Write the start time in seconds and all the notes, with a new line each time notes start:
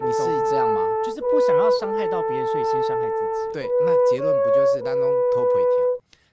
0.00 A4
1.20 B4
1.79 A4
3.60 B4
4.17 C#5
4.80 B4